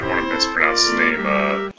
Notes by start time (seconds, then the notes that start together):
0.00 C4 E4 G4 C5
0.30 A4
0.56 A#3 F4 A#4 D5
0.86 A3
1.13 G3 G4 E5